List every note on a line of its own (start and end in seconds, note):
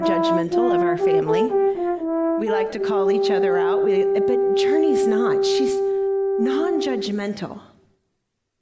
0.00 0.48 E4
0.51 0.99 F4
0.99 1.24 G4
1.26 1.50 A4
1.50 1.75 G4
1.75 1.97 F4
1.97 2.45 E4
2.45 2.70 A4
2.76 7.25 G4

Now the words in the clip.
judgmental of our family. We like to call each other out, we, but Journey's not. She's non judgmental.